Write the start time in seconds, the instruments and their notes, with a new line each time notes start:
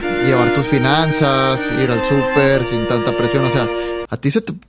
0.00 cello D4, viola F4, violin A#4 F5
0.61 viola D#4, cello D#4, violin G5
1.55 cello D4
1.89 cello C4, violin C5 A5
2.47 cello A#3, viola F4, violin D5 A#5